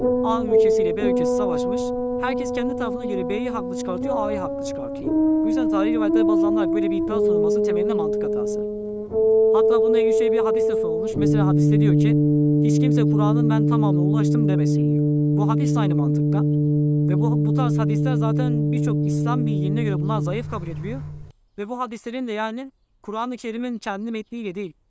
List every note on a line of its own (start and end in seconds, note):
0.00 0.47 B3
0.47 0.98 A3
1.00 4.01 B3
4.01 5.03 C#4
5.06 6.07 D#4
6.07 7.07 E4
7.07 9.11 G#3
9.11 11.14 A3
11.15 20.30 D3